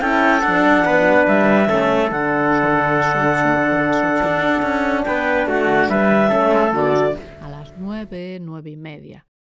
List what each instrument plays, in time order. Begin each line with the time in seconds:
0.00 cello C#4, horn E4, trumpet A4, clarinet G5
0.41 cello D4, horn D4, clarinet F#5
0.85 cello B3, trumpet B4
1.26 cello G3, clarinet E5
1.67 cello A3, horn C#4, trumpet A4
2.10 cello D3, horn D4, clarinet F#5
4.23 cello D4
4.62 cello C#4
5.03 cello B3, trumpet B4, clarinet G5
5.46 cello A3, trumpet F#4, clarinet F#5
5.88 cello G3, trumpet B4, clarinet E5
6.28 cello A3, horn C#4, trumpet A4
6.72 cello D3, horn F#4, clarinet D5